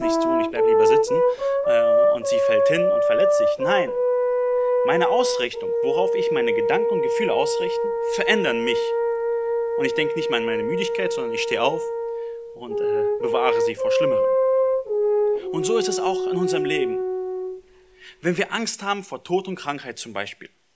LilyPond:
\new Staff \with { instrumentName = "horn" } { \time 4/4 \tempo 4 = 109 e'4 a'4 b'8 cis''8 d''4 | cis''4 d''4. c''8 b'4~ | b'2 ais'2~ | ais'1~ |
ais'1~ | ais'2. gis'4 | ais'4 c''2 gis'4 | fis'1 | }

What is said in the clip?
nichts tun, ich bleibe lieber sitzen äh, und sie fällt hin und verletzt sich. Nein, meine Ausrichtung, worauf ich meine Gedanken und Gefühle ausrichten, verändern mich. Und ich denke nicht mal an meine Müdigkeit, sondern ich stehe auf und äh, bewahre sie vor Schlimmerem. Und so ist es auch in unserem Leben. Wenn wir Angst haben vor Tod und Krankheit zum Beispiel,